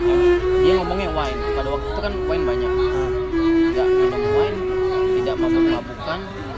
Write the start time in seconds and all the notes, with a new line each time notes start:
0.00 F4
0.40 F#4
0.82 G#4
2.10 F#4
3.31 E4
3.72 F#4
4.11 G#4
4.55 F#4
5.37 E4